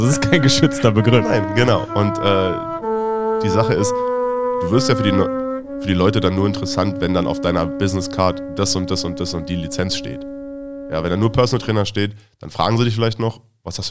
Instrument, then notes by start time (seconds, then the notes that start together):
bassoon
0.01 C#4
0.97 D#4
1.87 E4
2.81 A3
3.76 B3
4.70 C4
5.62 C#4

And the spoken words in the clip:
Das ist kein geschützter Begriff. Nein, genau. Und äh, die Sache ist, du wirst ja für die, Neu- für die Leute dann nur interessant, wenn dann auf deiner Business Card das und das und das und die Lizenz steht. Ja, wenn da nur Personal Trainer steht, dann fragen sie dich vielleicht noch, was hast